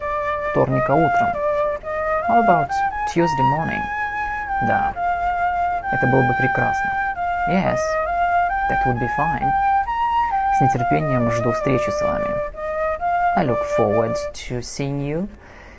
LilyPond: \new Staff \with { instrumentName = "flute" } { \time 4/4 \tempo 4 = 134 d''4. dis''8 f''4 d''4 | dis''4 f''4 g''8 gis''8 ais''4 | gis''2 g''4 f''4~ | f''4 g''2. |
f''4 dis''4 f''4 g''4 | gis''4 g''4 ais''4 g''4 | f''8 dis''8 d''8 dis''8 d''2 | dis''4 f''4 d''2 | }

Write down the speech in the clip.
вторника утром? How about Tuesday morning? Да, это было бы прекрасно. Yes, that would be fine. С нетерпением жду встречи с вами. I look forward to seeing you.